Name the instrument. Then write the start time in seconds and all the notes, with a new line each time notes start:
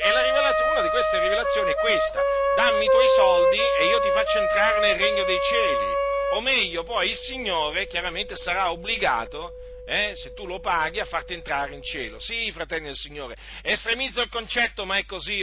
saxophone
0.00 D#5
1.41 C#5
1.75 D#5
2.13 C#5
2.84 C5
3.55 C#5
4.25 D#5
4.98 C#5
6.39 B4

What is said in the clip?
e rivelazione, una di queste rivelazioni è questa, dammi i tuoi soldi e io ti faccio entrare nel regno dei cieli. O meglio, poi il Signore chiaramente sarà obbligato eh, se tu lo paghi, a farti entrare in cielo. Sì, fratelli del Signore, estremizzo il concetto, ma è così.